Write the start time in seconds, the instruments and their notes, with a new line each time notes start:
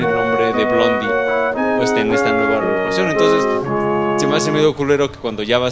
0.00 tuba A#3, trombone F#4, horn C#5, trumpet F#5
0.52 tuba B3, horn B4, trumpet D#5
1.02 tuba A#3, horn C#5, trumpet F#5
1.27 trombone E4
1.53 tuba C4, trombone D#4, horn G#4, trumpet G#5
1.80 trumpet F#5
2.09 tuba C#4, trombone C#4, trumpet F5
2.59 tuba F#3, horn A#4, trumpet D#5
3.12 tuba G#3, trombone C4, horn G#4
3.39 horn F#4
3.62 tuba C#3, trombone G#3, horn F4, trumpet C#5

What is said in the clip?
el nombre de Blondie o este, en esta nueva agrupación. Entonces, se me hace medio culero que cuando ya va a